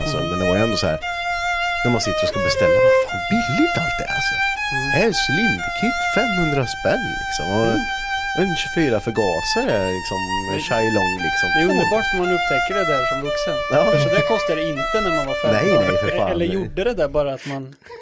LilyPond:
\new Staff \with { instrumentName = "violin" } { \time 4/4 \tempo 4 = 118 dis''2 f''2 | dis''8 cis''8 c''4 f''2 | g''4 gis''4 g''4 f''4~ | f''4 g''2.~ |
g''2 a''4 ais''4~ | ais''4 a''4 g''4 a''8 g''8 | f''4 e''4 d''2~ | d''4 e''4 d''2 | }